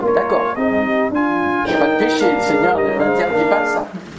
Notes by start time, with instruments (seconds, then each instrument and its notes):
0.00 tuba A#3, trombone F4, horn A#4, trumpet C#5
0.55 tuba C4, trombone D#4, horn G#4, trumpet D#5
0.84 horn G4
1.09 tuba D4, horn F4, trombone F4, trumpet G#5
1.66 tuba D#4, trombone D#4, horn A#4, trumpet G5
2.19 tuba A#3, trombone D4, trumpet F5
2.47 tuba G#3
2.71 tuba G3, trombone D#4, trumpet D#5
2.99 tuba G#3, horn C5, trumpet F5
3.28 tuba A#3, trombone D4, horn A#4
3.56 horn G#4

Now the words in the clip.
on est d'accord. Mm. Pas de péché, le Seigneur ne m'interdit pas ça.